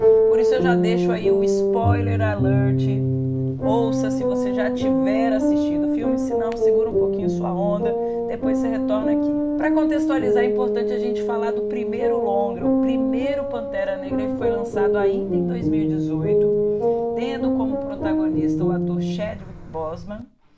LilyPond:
\new Staff \with { instrumentName = "tuba" } { \time 4/4 \tempo 4 = 100 a4 f4 g4 g,4 | c2 c'4 b4 | c'4 d'4 c'8 ais8 a8 g8 | f4 ais4 c'4 d'4 |
dis'4 gis2. | ais4 c'4 cis'4. c'8 | ais8 gis8 g8 f8 dis4 gis4 | ais4 c'8 cis'8 dis'8 dis8 f4 | }